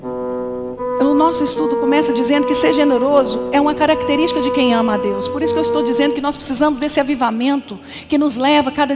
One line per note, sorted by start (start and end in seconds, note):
0.00 0.76 B2
0.76 1.53 B3
1.54 2.30 A#3
2.30 3.07 B3
3.07 3.84 B2
3.89 5.40 B3
5.40 6.17 A#3